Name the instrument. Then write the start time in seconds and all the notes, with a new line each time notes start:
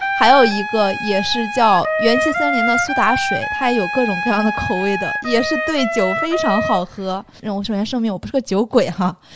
trumpet
0.00 G5
0.50 G#5
1.83 D#5
2.34 F5
2.88 G5
3.40 G#5
5.23 D#5
5.76 E5
6.31 D#5